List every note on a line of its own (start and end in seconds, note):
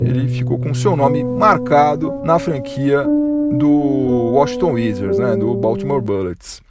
0.00 1.01 B2
1.01 2.02 B3
2.02 3.02 C#4
3.02 4.04 D4
4.05 5.05 B3
5.05 6.06 G3